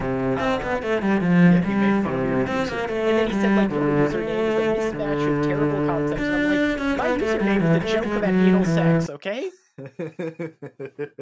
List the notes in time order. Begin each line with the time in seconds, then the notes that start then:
0.00 C3
0.39 C4
0.62 B3
0.82 A3
1.02 G3
1.20 F3
1.64 G3
2.06 C3
2.47 C4
2.68 A#3
2.88 A3
3.30 G3
3.69 D3
4.10 A3
4.93 D3
6.18 D4
6.78 C#4
6.99 B3
7.20 A3
7.40 G3
7.60 E3
7.83 A3
8.03 G#3
8.23 F#3
8.65 E3